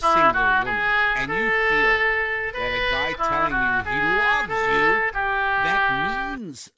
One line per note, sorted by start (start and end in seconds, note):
0.02 0.33 E4
0.33 0.65 F#4
0.65 1.28 G#4
1.28 2.53 A4
2.53 3.17 B4
3.17 3.49 E4
3.50 3.82 F#4
3.85 4.48 G#4
4.48 5.12 A4
5.13 6.38 G4